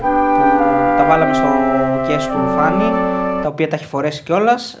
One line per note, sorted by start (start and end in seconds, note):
0.00 1.15 B3
0.00 1.17 D4
0.00 2.32 G4
0.00 0.59 G5
0.59 1.16 F5
1.17 3.46 C4
1.17 2.33 C4
1.17 2.29 E5
2.29 3.46 F#3
2.29 3.46 A4
2.29 3.44 D5